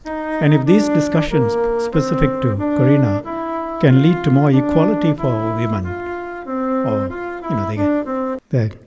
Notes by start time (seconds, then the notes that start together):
0.04 D#4
0.65 D4
1.30 A#3
1.91 C4
2.58 D4
3.24 E4
3.87 F4
4.51 D4
5.17 E4
5.84 F4
6.45 C4
7.09 F4
7.41 E4
7.76 D4
8.05 C4